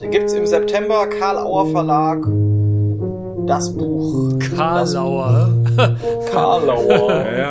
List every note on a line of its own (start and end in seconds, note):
0.02 1.50 G#3
1.50 2.24 D#3
2.24 2.99 G#2
3.00 3.36 F#3
3.36 3.73 F3
3.76 4.11 D#3
4.11 4.49 C3
4.50 5.24 F3
5.24 5.99 A#2
6.01 6.76 A#3
6.77 7.13 G#3
7.13 7.48 F#3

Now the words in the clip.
Gibt es im September Karl-Auer Verlag das Buch. Karlauer. Karl-Auer. Ja, ja.